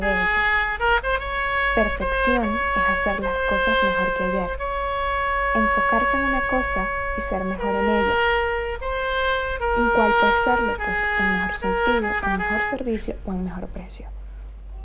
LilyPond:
\new Staff \with { instrumentName = "oboe" } { \time 4/4 \tempo 4 = 150 gis'2 ais'8 c''8 cis''4~ | cis''4 c''4 cis''2 | c''2.~ c''8 cis''8~ | cis''1~ |
cis''2. ais'4~ | ais'2 c''2 | ais'2. gis'4~ | gis'4 ais'4 gis'8 g'8 gis'4 | }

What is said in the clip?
de ellos. Perfección es hacer las cosas mejor que ayer. Enfocarse en una cosa y ser mejor en ella. ¿En cuál puede serlo? Pues en mejor sentido, en mejor servicio o en mejor precio.